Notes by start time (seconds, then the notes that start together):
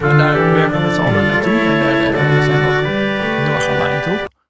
0.00 D3 D4 F4 A4
0.34 E3 G4
0.70 F3 A4 D5
1.04 G3 F4
1.42 A3 E4 C#5
2.13 D3 F#4 D5
2.83 G3 G4 B4
3.22 A3
3.56 B3